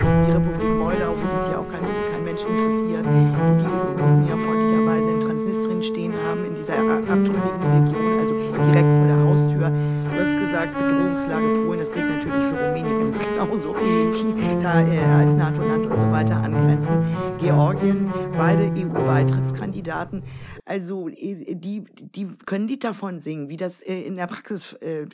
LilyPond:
\new Staff \with { instrumentName = "double bass" } { \time 4/4 \tempo 4 = 98 e4 a8 gis8 fis4 gis4 | a4 d8 e8 fis8 d8 a4~ | a2 gis4 a8 g8 | fis8 d8 a4 d2~ |
d8 d'4 cis'4 a4 d'8 | cis'8 b8 a8 gis4 a4 f8 | e8 d4 a8 a,4 d8 e8 | fis8 d8 g8 fis8 e4 c4 | }